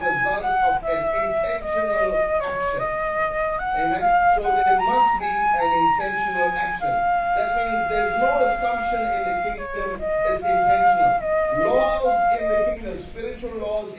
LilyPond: \new Staff \with { instrumentName = "flute" } { \time 4/4 \tempo 4 = 150 gis''4 fis''4 e''2 | dis''2 cis''4 dis''4~ | dis''4 fis''4 f''4 fis''4 | ais''4 gis''4 ais''4 gis''4~ |
gis''4 f''2.~ | f''1 | cis''4 dis''4 f''2 | dis''2 f''4 dis''4 | }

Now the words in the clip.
result of an intentional action. Amen. So there must be an intentional action. That means there's no assumption in the kingdom, it's intentional. Laws in the kingdom, spiritual laws